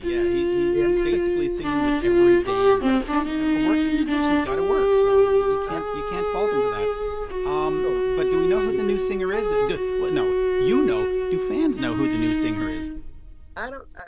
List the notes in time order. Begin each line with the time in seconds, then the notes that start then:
0.03 F4
1.62 D4
2.02 F4
2.45 G4
2.81 C4
3.07 D4
3.25 D#4
4.07 D4
4.46 G4
5.67 G#4
7.30 F#4
9.32 G#4
9.75 F#4
11.75 D#4